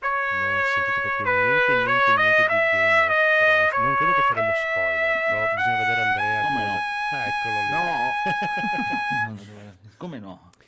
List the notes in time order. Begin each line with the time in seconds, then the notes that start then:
0.02 C#5
1.25 B4
1.86 C#5
2.16 D#5
2.49 E5
3.09 D#5
3.71 C#5
4.36 E5
5.57 F#5
6.18 G#5